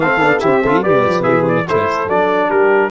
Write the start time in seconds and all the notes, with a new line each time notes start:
0.00 A3 C4 A4 F5
0.20 B3 D4
0.39 C4 E4 G4 E5
0.61 F4 A4
0.81 G3 G4 B4 D5
1.06 F3
1.22 E3 G#4 E5
1.48 D5
1.67 A3 E4 A4 C5
2.08 F#3 D4 D5
2.47 G3 G4 A#4